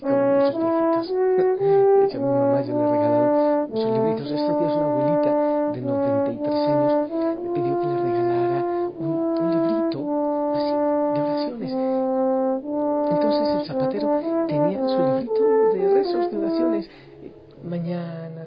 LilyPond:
\new Staff \with { instrumentName = "horn" } { \time 4/4 \tempo 4 = 114 cis'4 e'4 fis'4 g'4 | cis'4 d'2 a4 | d'2. cis'4 | d'4. e'8 f'2~ |
f'4 e'2 d'4~ | d'2 c'2 | d'2 c'8 d'8 e'8 d'8 | c'4 a'4 g'8 f'8 e'4 | }